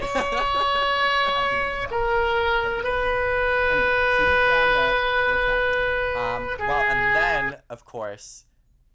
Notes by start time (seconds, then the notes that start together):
0.00 C#5
1.90 A#4
2.83 B4
6.58 G#4